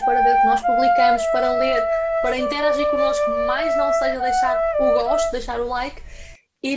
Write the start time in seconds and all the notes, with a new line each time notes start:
0.00 G5
0.62 F5
1.16 E5
2.37 D5
3.55 E5
4.17 F#5
4.46 E5
4.73 D5
5.05 E5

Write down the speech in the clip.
para ver o que nós publicamos, para ler, para interagir connosco, mais não seja deixar o gosto, deixar o like, e